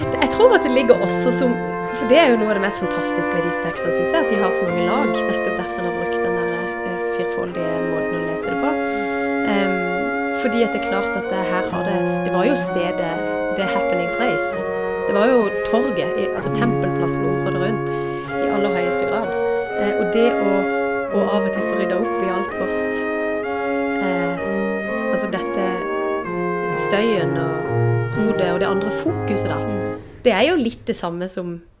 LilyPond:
<<
  \new Staff \with { instrumentName = "trumpet" } { \time 4/4 \tempo 4 = 64 c''2. d''4 | dis''4 f''8 dis''8 d''2 | dis''4 f''2. | fis''8 gis''4 fis''4 f''4 dis''8~ |
dis''4. cis''2 f''8~ | f''8 fis''4 f''4 dis''4 cis''8 | dis''4 f''4 dis''4 cis''4 | c''4 ais'2 gis'4 | }
  \new Staff \with { instrumentName = "horn" } { \time 4/4 g'4 a'2 b'4 | c''2 ais'2 | gis'2.~ gis'8 ais'8 | c''8 cis''4. c''8 cis''4. |
c''16 ais'16 c''4 gis'2 cis''8~ | cis''4 dis''4 cis''4 c''8 ais'8 | gis'2 ais'8 c''8 f'8 g'8 | gis'2 g'4 dis'4 | }
  \new Staff \with { instrumentName = "horn" } { \time 4/4 e'4 f'2. | g'4 f'2. | dis'4 cis'2. | dis'8 f'4 dis'4 cis'8 f'8 ais'8~ |
ais'8 gis'8 fis'8 f'2 gis'8~ | gis'8 ais'8 gis'4. ais'8 f'4 | dis'4 cis'4. c'8 cis'8 dis'8 | f'2 dis'8 cis'8 c'4 | }
  \new Staff \with { instrumentName = "double bass" } { \time 4/4 c'4 f4 f'8 dis'8 d'4 | c'8 ais8 a4 ais2 | c'4 cis'2~ cis'8 ais8~ | ais8 f4 fis8 gis8 ais8 gis8 fis8~ |
fis8 gis4 cis2 cis'8 | c'8 ais8 c'8 cis'4 g8 a8 ais8 | c'4 cis'4 g8 a8 ais4 | f8 dis8 cis8 ais,8 dis4 gis,4 | }
>>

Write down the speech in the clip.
Jeg, jeg tror at det ligger også som For det er jo noe av det mest fantastiske med disse tekstene, syns jeg. At de har så mange lag. Nettopp derfor en har brukt den der uh, firfoldige måten å lese det på. Um, fordi at det er klart at det her har det Det var jo stedet The happening place. Det var jo torget, i, altså tempelplassen og området rundt, i aller høyeste grad. Uh, og det å, å av og til få rydda opp i alt vårt Altså dette støyen og rodet og det andre fokuset, da. Det er jo litt det samme som